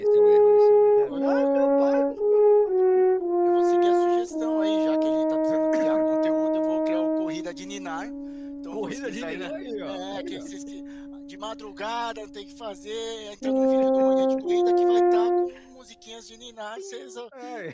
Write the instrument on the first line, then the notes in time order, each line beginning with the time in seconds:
horn
0.00 G#4
1.09 C#4
2.17 G#4
2.67 F#4
3.19 F4
4.31 D#4
7.49 C#4
13.41 C4
14.44 F4